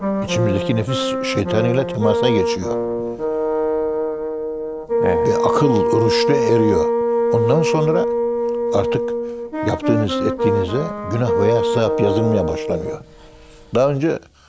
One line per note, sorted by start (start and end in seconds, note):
0.00 0.26 G3
0.26 0.84 F3
0.86 1.43 C4
1.43 1.99 F3
1.99 2.57 A#3
2.60 3.17 A#2
3.17 4.88 D#3
4.88 9.49 A#3
9.51 9.80 D#4
9.81 10.06 D4
10.06 10.35 C4
10.37 10.65 A#3
10.65 11.23 G#3
11.25 11.82 A#3
11.83 12.99 D#3